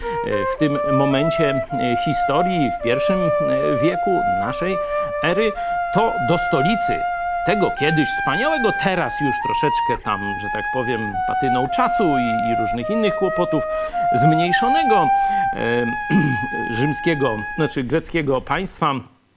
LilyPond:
\new Staff \with { instrumentName = "flute" } { \time 4/4 \tempo 4 = 108 ais'8 c''8 d''4 e''4 f''4~ | f''4 d''2 f''4 | d''2 f''2~ | f''2 g''2 |
gis''4 ais''4 gis''2 | fis''4 f''2 dis''4~ | dis''4 f''4 g''2 | gis''1 | }